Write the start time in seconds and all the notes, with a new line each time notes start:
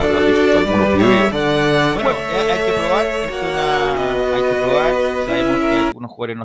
0.00 D4 F#4 A4 D5
0.64 G3 G4 B4
0.98 C#5 E5
1.31 D3 A4 D5 F#5
1.96 A3 C#5 E5
3.28 A#3 F#4 F#5
3.95 B3 B4 D#5
5.26 C#4 E4 E5
5.60 A#4